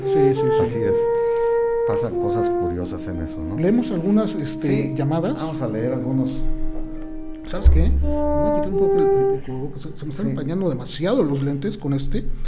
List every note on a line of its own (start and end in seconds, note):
0.00 0.35 G4
0.35 0.70 A4
0.71 2.10 A#4
2.10 2.78 F4
2.78 8.01 D#4
8.01 8.70 D4
8.70 9.40 G4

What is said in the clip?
Sí, sí, sí. Así es pasan cosas curiosas en eso, ¿no? Leemos algunas este, llamadas. Vamos a leer algunos. ¿Sabes qué? Me voy a quitar un poco el, Se, me están empañando demasiado los lentes con este.